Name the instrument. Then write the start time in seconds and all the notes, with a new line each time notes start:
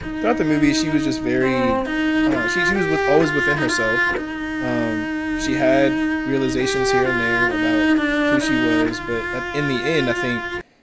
cello
0.03 D#4
1.41 C4
1.85 D#4
2.34 F4
2.75 G4
3.23 F4
3.58 D#4
3.68 F4
4.16 D#4
6.60 G4
7.05 F4
7.51 D#4
7.97 D4
8.40 D#4
8.88 F4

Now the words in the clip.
throughout the movie she was just very uh, she she was with always within herself. Um, she had realizations here and there about who she was, but at, in the end, I think